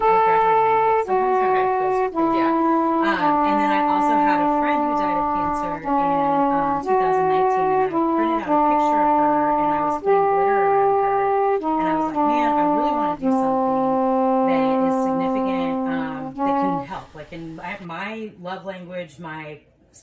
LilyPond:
\new Staff \with { instrumentName = "saxophone" } { \time 4/4 \tempo 4 = 114 a'2 fis'2 | e'2 d'2~ | d'2. cis'4~ | cis'4 fis'2 e'4 |
d'2. g'4~ | g'2 dis'4 d'4~ | d'4 c'2.~ | c'2. cis'4 | }